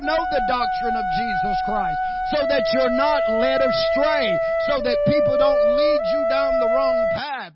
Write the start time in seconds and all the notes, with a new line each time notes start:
0.00 F#5
2.37 E5
4.78 D5
5.98 E5